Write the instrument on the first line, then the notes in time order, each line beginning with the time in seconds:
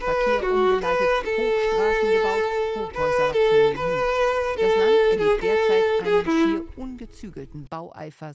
violin
0.00 B4
0.42 F#4
0.81 B4
1.24 A4
2.94 B4
3.32 A4
3.76 B4
4.56 A4
5.18 G#4
5.41 A4
6.04 G#4
6.26 E4